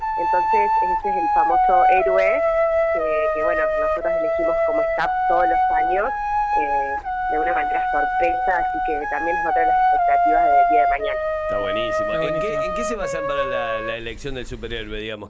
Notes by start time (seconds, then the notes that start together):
0.00 A5
1.02 G#5
1.49 F#5
1.99 E5
2.98 D#5
4.00 E5
5.00 F#5
6.00 G#5
7.03 F#5
9.00 G#5
9.49 F#5
9.97 F5
10.98 D#5
12.99 C#5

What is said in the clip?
Entonces, ese es el famoso héroe que, bueno, nosotros elegimos como staff todos los años eh, de una manera sorpresa, así que también es otra de las expectativas del día de mañana. Está buenísimo. Está ¿En, qué, en qué se basan para la, la elección del superhéroe, digamos?